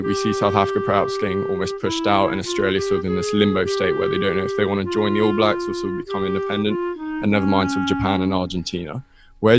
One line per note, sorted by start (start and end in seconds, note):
0.00 1.81 G4
1.81 2.42 E4
2.42 2.73 F4
2.74 3.04 G4
3.04 3.62 G#4
3.62 4.82 G4
4.82 6.04 F4
6.06 6.66 G4
6.66 6.95 F4
6.95 7.25 D#4
7.28 8.49 C#4